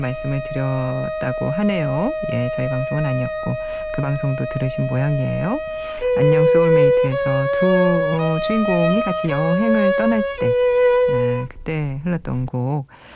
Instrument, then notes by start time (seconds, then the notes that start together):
violin
0.00 D#5
6.00 B4
7.11 C#5
8.18 D#5
9.28 C#5
10.37 B4